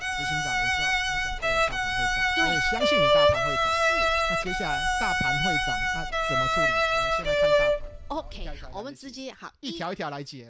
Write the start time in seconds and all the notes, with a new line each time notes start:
0.00 F#5
1.42 E5
1.71 F#5
2.80 D5
3.34 E5
4.46 F#5
6.11 E5
7.24 D5